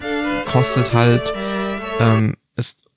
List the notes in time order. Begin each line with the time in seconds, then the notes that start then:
0.00 D4 A4 F5
0.23 B4
0.43 A3 A4 C#5 E5
0.68 G4
0.89 A#3 F4 D5
1.08 A3 G4
1.24 A4
1.33 G3 A#4 E5
1.78 A3 A4 C#5
2.03 G4